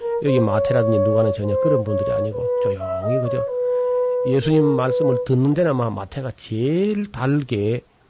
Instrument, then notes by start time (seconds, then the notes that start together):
horn
0.00 A#4
0.25 C5
0.45 C#5
1.40 C5
1.84 C#5
2.31 B4
2.79 E5
3.02 D#5
3.25 C#5
3.47 B4
4.41 A#4
4.84 B4